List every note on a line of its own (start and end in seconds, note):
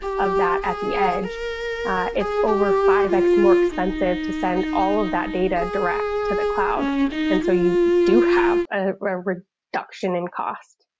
0.02 0.62 G4
0.62 1.24 G#4
1.24 2.16 A#4
2.20 2.47 G#4
2.47 3.08 G4
3.08 3.70 F4
3.71 5.56 D#4
5.56 6.77 G#4
6.77 7.08 C#4
7.11 7.42 D#4
7.42 8.65 F4